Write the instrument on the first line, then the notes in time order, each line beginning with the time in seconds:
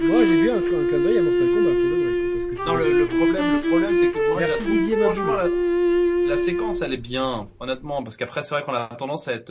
viola
0.00 E4
0.49 F4
2.57 G4
2.82 F4
3.11 E4
3.36 D4
3.63 E4
3.87 F4
4.14 A4
4.37 A#4
4.64 E4
4.92 A4
5.16 G4
5.41 F4